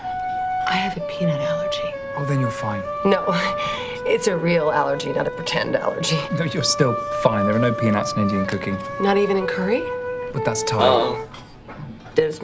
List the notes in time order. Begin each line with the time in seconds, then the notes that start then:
0.00 F#5
0.98 D5
1.90 C#5
2.83 D5
3.75 B4
5.64 C#5
6.57 D5
8.45 C#5
9.39 B4
10.35 A4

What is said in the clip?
I have a peanut allergy. Oh, then you're fine. No, it's a real allergy, not a pretend allergy. No, you're still fine. There are no peanuts in Indian cooking. Not even in curry? But that's Thai. Oh. There's